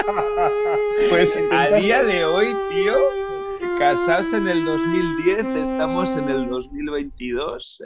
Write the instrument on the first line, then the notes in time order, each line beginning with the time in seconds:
violin
0.00 G#4
1.81 G4
3.60 F4
4.18 E4
5.39 C4